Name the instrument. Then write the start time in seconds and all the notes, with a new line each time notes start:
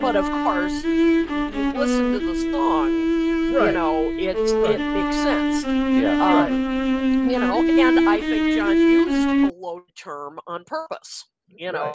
viola
0.00 D4
0.83 E4
1.29 D4
1.53 C#4
1.75 B3
2.19 E4
4.33 A3
4.77 D4
5.63 C4
6.03 D4
6.47 C4
7.34 B3
7.54 E4
8.21 D#4
8.64 E4
9.06 C#4